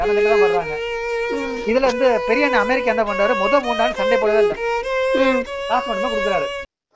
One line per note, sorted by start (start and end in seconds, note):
0.02 0.60 G#4
0.60 1.81 A#4
1.82 3.03 B4
3.07 3.63 C#5
3.63 3.93 D#5
3.95 4.24 C5
4.24 4.54 G#4
4.56 4.83 A#4
4.83 5.44 C5
5.45 6.65 C#5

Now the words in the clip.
ஆனா லேட்டா தான் வர்றாங்க. இதுல வந்து பெரிய அண்ணன் அமெரிக்கா என்ன பண்றாரு? முத மூணாண்டு சண்டை போடவே இல்ல. காசு மட்டுமே கொடுக்குறாரு.